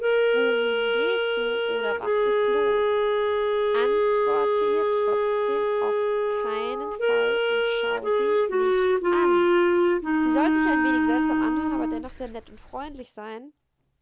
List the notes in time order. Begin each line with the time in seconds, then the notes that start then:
0.00 A#4
2.02 G#4
6.99 A#4
8.02 G#4
8.49 F#4
9.00 F4
10.01 D#4